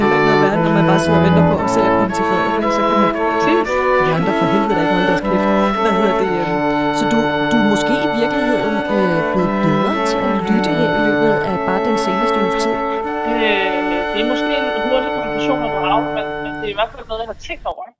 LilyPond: <<
  \new Staff \with { instrumentName = "oboe" } { \time 4/4 \tempo 4 = 115 d''4 b'2 a'4 | cis''4 e''4 cis''4 d''4 | e''4 fis''4 e''2 | fis''1~ |
fis''2 e''2 | fis''2 e''2~ | e''4 fis''2.~ | fis''1 | }
  \new Staff \with { instrumentName = "saxophone" } { \time 4/4 a'2 gis'4 e'4 | a'4 b'4 a'4 b'4 | a'2 b'4 a'4~ | a'1~ |
a'4 b'2 a'4~ | a'1~ | a'1~ | a'1 | }
  \new Staff \with { instrumentName = "horn" } { \time 4/4 fis'4 e'4. d'8 cis'4 | e'2. fis'4 | e'4 d'8 cis'8 d'4 cis'4 | d'1~ |
d'2. cis'4 | d'2 cis'2~ | cis'4 d'2.~ | d'1 | }
  \new Staff \with { instrumentName = "cello" } { \time 4/4 d4 e4 e,4 a,4 | a4 gis4 a4 b4 | cis'4 d'4 g4 a4 | d1 |
d'8 cis'8 b8 a8 g4 a8 g8 | fis8 e8 d4 a2~ | a4 d'2.~ | d'4 d2. | }
>>